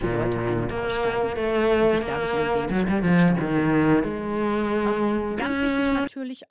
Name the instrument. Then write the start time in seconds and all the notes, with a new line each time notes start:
cello
0.02 A#2
0.69 A#3
1.36 A3
2.01 A#3
2.70 F#3
2.88 G3
3.02 F3
3.39 D#3
4.03 G#3
5.40 C#4